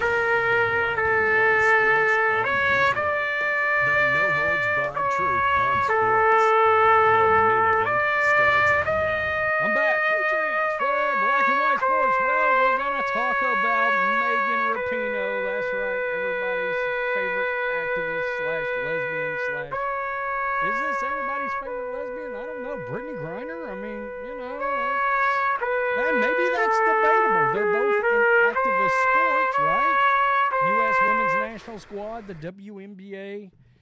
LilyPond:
\new Staff \with { instrumentName = "trumpet" } { \time 4/4 \tempo 4 = 61 ais'4 a'4. cis''8 d''4~ | d''4 cis''4 a'2 | d''4 dis''2 cis''4 | c''4 cis''2 b'4~ |
b'1 | cis''2 b'2~ | b'4 cis''4 b'4 a'4 | gis'8 ais'8 c''4 cis''4 c''4 | }